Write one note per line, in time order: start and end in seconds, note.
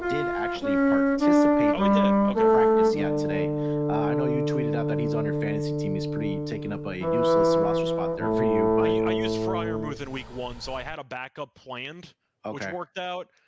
0.00 0.58 F4
0.61 1.18 C#4
1.18 1.77 D4
1.77 2.34 G3
2.34 2.92 A3
2.92 7.00 D3
7.00 8.16 E3
8.18 9.92 A2